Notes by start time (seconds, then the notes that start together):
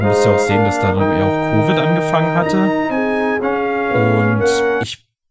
0.00 G#3 D#4 C5 F5
0.47 A#3 D4 A#4
0.96 D#3 D#4 G5
2.42 D#4 A#5
2.89 C4 G#4 G#5
3.40 C#4 F5
3.90 B3
4.36 A#3 A#4 F#5